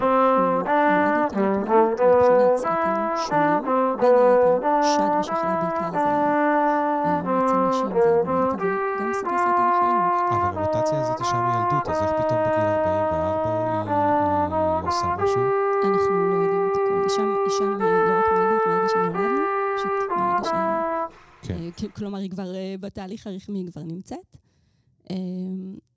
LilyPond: \new Staff \with { instrumentName = "trombone" } { \time 4/4 \tempo 4 = 91 c'4 d'4 g8 a8 b4 | e'4 d'8 c'8 b4 d'4 | e'4 d'2 c'4 | ais8 c'8 g'4 f'2 |
dis'4 f'4 dis'2~ | dis'4 d'4 dis'8 f'8 g'4~ | g'2. a'4~ | a'4 g'4. f'8 e'4 | }